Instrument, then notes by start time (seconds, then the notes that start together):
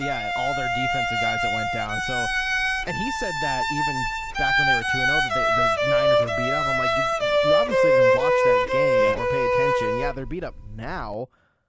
violin
0.00 F5
1.88 F#5
2.87 A5
4.35 G5
4.81 F#5
5.29 E5
5.76 D5
6.27 E5
7.20 D5
7.70 C5
8.18 B4
8.67 C5
9.17 B4